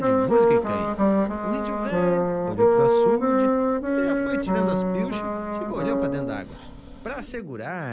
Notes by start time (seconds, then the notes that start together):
0.00 C4
0.29 A#3
0.63 G#3
0.97 G3
1.28 G#3
1.90 F3
2.56 A#3
3.19 C4
3.81 C#4
4.46 F#3
5.09 G#3
5.75 C#3